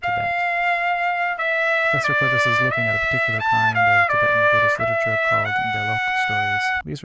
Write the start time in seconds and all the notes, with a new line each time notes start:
0.02 F5
1.38 E5
2.03 D5
2.71 E5
3.39 A5
3.74 F5
4.08 D5
4.79 E5
5.45 F#5